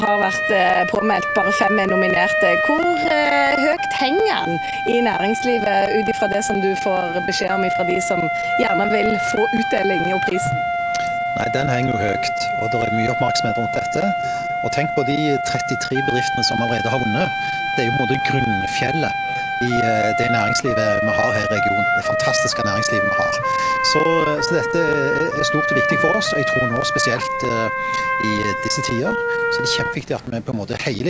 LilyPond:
\new Staff \with { instrumentName = "trumpet" } { \time 4/4 \tempo 4 = 64 dis''4 d''4 dis''4 f''4 | g''1 | f''2 g''4 f''4~ | f''1~ |
f''4 g''2.~ | g''4 f''4 dis''4 f''8 dis''8 | d''4 c''4 ais'4 d''4 | dis''8 d''8 c''2 ais'4 | }